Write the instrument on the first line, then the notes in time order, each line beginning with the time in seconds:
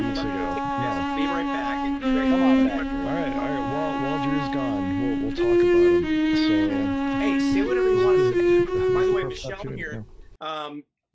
viola
0.00 C#4
2.01 C4
2.69 C#4
5.37 F4
6.03 D#4
6.68 C#4
7.66 F#4
8.33 F4
8.67 F#4